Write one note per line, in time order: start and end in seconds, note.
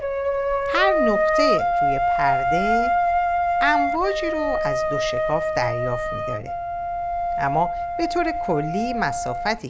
0.00 0.78 C#5
0.78 1.57 D#5
1.57 3.97 F5
4.00 6.39 D#5
6.39 9.59 F5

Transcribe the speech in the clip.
هر نقطه روی پرده امواجی رو از دو شکاف دریافت میداره. اما به طور کلی مسافتی